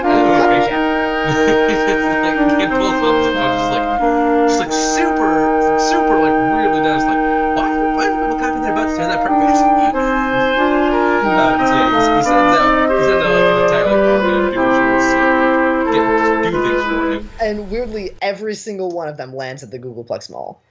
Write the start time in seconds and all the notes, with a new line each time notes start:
0.00 D4 F4 A#4 F5
0.69 D#4 G5
1.33 D#3
2.02 D#4
2.35 D4
2.69 C4 C5
3.00 A#3
3.32 G#3 F5
3.98 A#3 D4 A#4
4.64 D#3 D#4 G5
8.63 D#4
8.96 F5
9.26 D4 G5
9.91 C4 C5 G#5
10.55 D4 F4
10.91 A#4
11.23 D#4 G5
11.58 C4 D#5
11.90 A3 F5
12.22 B3 D4 D5
12.56 C4 D#4 D#5
12.88 G4 C5
13.23 F3 G#4 D5
13.84 G3 G4 B4
14.20 F4 C5
14.53 C3 E4 G4
15.19 C4
15.85 A3 A4
16.49 G#3 F4 B4
16.84 E4